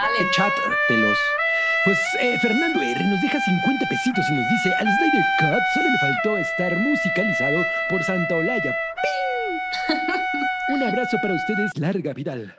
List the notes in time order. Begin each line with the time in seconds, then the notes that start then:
0.01 C#5
0.69 D5
1.38 E5
2.05 F#5
2.74 G5
4.13 F#5
4.84 G5
5.52 F#5
6.18 E5
8.97 F#5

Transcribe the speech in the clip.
Dale. Chátelos. Pues eh, Fernando R nos deja 50 pesitos y nos dice al Snyder Cut solo le faltó estar musicalizado por Santa Olaya. ¡Ping! Un abrazo para ustedes, larga Vidal.